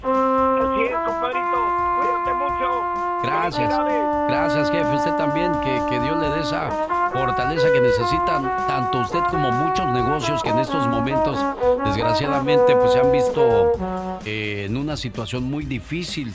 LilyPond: \new Staff \with { instrumentName = "trombone" } { \time 4/4 \tempo 4 = 135 c'2 e'4 f'4~ | f'1 | d'1~ | d'2. dis'8 f'8 |
fis'4 b'4 f'4 fis'4~ | fis'8 f'8 fis'2 e'8 dis'8 | cis'4 dis'8 cis'8 b8 cis'8 dis'8 cis'8 | b2 ais4 fis4 | }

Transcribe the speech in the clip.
Así es, compadrito. Cuídate mucho. Gracias. Gracias, jefe. Usted también, que, que Dios le dé esa fortaleza que necesitan tanto usted como muchos negocios que en estos momentos, desgraciadamente, pues se han visto eh, en una situación muy difícil.